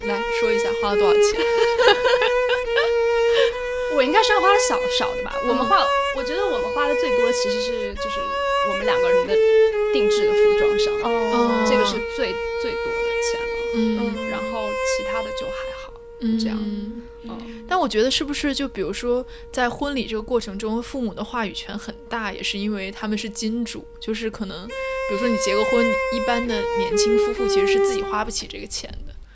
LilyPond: \new Staff \with { instrumentName = "violin" } { \time 4/4 \tempo 4 = 68 ais'4 gis'8 ais'8 b'4 ais'4 | b'2 cis''4 b'4~ | b'4 cis''4 b'8 a'8 gis'4~ | gis'8 ais'8 b'8 ais'2~ ais'8 |
c''2 ais'2~ | ais'1~ | ais'1 | c''2 ais'8 gis'8 g'4 | }